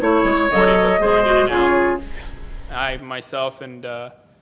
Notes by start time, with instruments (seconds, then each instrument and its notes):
0.00 bassoon A3, clarinet E4, flute C#5, oboe C#5
0.23 bassoon G#3
0.50 bassoon F#3, clarinet A4, flute D#5
0.99 bassoon G#3, clarinet G#4, oboe C5
1.25 clarinet F#4
1.48 bassoon C#3, clarinet F4, oboe G#4, flute C#5